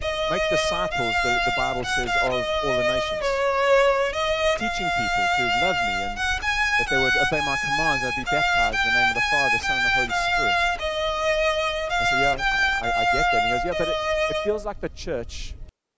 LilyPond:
\new Staff \with { instrumentName = "violin" } { \time 4/4 \tempo 4 = 131 dis''2 f''2 | fis''8 f''8 dis''2 cis''4~ | cis''4 dis''4 f''2~ | f''4. fis''8 gis''4 fis''4 |
gis''2 f''4 g''4 | gis''4 g''4 f''4. dis''8~ | dis''2 f''4 g''4 | f''2 dis''2 | }